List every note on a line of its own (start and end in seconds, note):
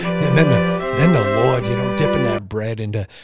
0.00 0.80 F3
0.00 2.00 G4
0.00 0.80 B4
0.00 0.79 D5
0.79 1.60 C4
0.79 1.60 C5
0.79 1.59 E5
1.60 2.39 G3
1.60 2.39 B4
1.60 2.39 D5
2.00 2.39 F4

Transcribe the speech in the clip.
And then the, then the Lord, you know, dipping that bread into,